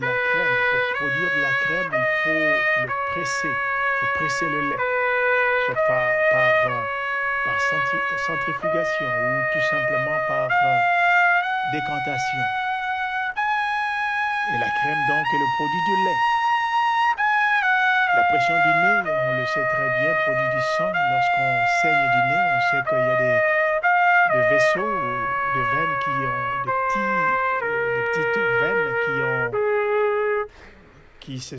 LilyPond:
\new Staff \with { instrumentName = "trumpet" } { \time 4/4 \tempo 4 = 63 b'4 cis''4 dis''4 cis''4~ | cis''4 b'4 dis''4 cis''4~ | cis''4 dis''2 f''4 | fis''2 gis''2 |
ais''2 gis''8 fis''8 f''4 | dis''2 f''2 | dis''4 f''8 dis''8 cis''2 | c''4 ais'2 gis'4 | }